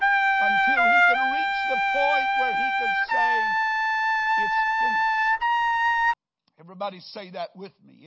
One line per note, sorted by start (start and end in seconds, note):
0.00 0.76 G5
0.76 1.13 F5
1.13 3.06 G5
3.08 5.38 A5
5.40 6.14 A#5